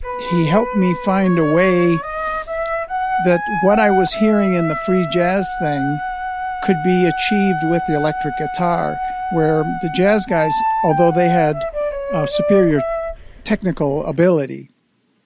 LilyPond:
\new Staff \with { instrumentName = "flute" } { \time 4/4 \tempo 4 = 146 b'2. cis''4~ | cis''4 dis''4 e''4 fis''4 | gis''4 fis''4 e''2~ | e''4 fis''2.~ |
fis''1~ | fis''1~ | fis''4 a''4. g''8 fis''4 | e''8 d''8 cis''4 d''4 e''4 | }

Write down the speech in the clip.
he helped me find a way that what I was hearing in the free jazz thing could be achieved with the electric guitar, where the jazz guys, although they had uh, superior technical ability,